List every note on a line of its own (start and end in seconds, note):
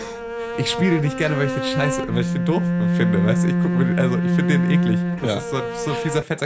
0.00 1.03 A#3
1.03 2.06 C4
2.07 5.18 F3
5.19 6.22 A#3